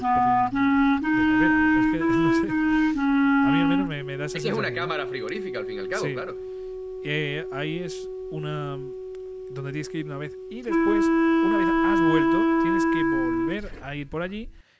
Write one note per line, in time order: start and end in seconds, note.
0.00 0.48 B3
0.51 0.99 C#4
1.01 1.97 D#4
1.97 2.45 E4
2.45 2.93 D#4
2.93 3.87 C#4
3.87 10.65 F#4
10.68 13.58 E4